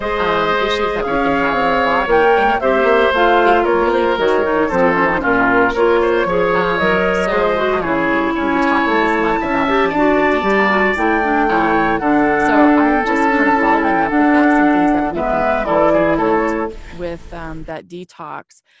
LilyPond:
<<
  \new Staff \with { instrumentName = "flute" } { \time 4/4 \tempo 4 = 115 dis''2 f''2 | g''4 e''4 f''4 cis''8 c''8 | cis''4 c''4 ais'4 cis''4~ | cis''4 dis''2 cis''4 |
gis''4 a''2.~ | a''4 g''2 fis''4~ | fis''8 g''8 a''4. g''8 fis''4~ | fis''4 e''4 d''4 cis''4 | }
  \new Staff \with { instrumentName = "oboe" } { \time 4/4 c''2 cis''2~ | cis''4 c''2 ais'4~ | ais'4 a'4 f'4 ais'8 c''8 | cis''2 c''4 gis'4 |
cis''2 e''4 d''4~ | d''2 cis''4 a'4~ | a'1~ | a'4 b'4 a'8 gis'8 a'4 | }
  \new Staff \with { instrumentName = "clarinet" } { \time 4/4 gis'1 | ais'4 g'4 f'2 | fis'8 dis'8 c'8 cis'16 dis'16 cis'4 f'4 | gis'4 ais'4 gis'8 fis'8 e'4~ |
e'2~ e'8 g'8 fis'4 | g'8 fis'8 e'8 d'8 e'4 d'4~ | d'4 e'8 d'8 e'4 d'4~ | d'4 b4 e'2 | }
  \new Staff \with { instrumentName = "bassoon" } { \time 4/4 gis2 cis'4 c'4 | ais4 c'8 ais8 a4 ais4 | dis4 f4 ais,4 ais4 | f4 fis4 gis4 cis4 |
cis'4 a4 cis'4 d'4 | g4 a2 d4 | d'4 cis'2 d'4~ | d'4 gis4 e4 a4 | }
>>